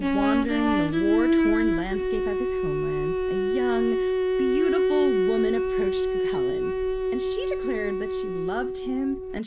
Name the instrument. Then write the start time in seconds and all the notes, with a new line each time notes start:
viola
0.00 C#4
0.48 D4
0.92 E4
1.87 F#4